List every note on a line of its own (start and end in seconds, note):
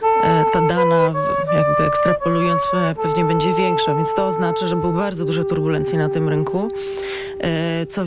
0.01 0.74 A4
0.74 1.10 B4
1.11 1.45 C#5
1.45 2.18 D5
2.18 2.91 C#5
2.95 5.12 A4
5.12 8.05 G4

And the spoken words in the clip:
ta dana, jakby ekstrapolując, e, pewnie będzie większa, więc to oznacza, że były bardzo duże turbulencje na tym rynku. E, co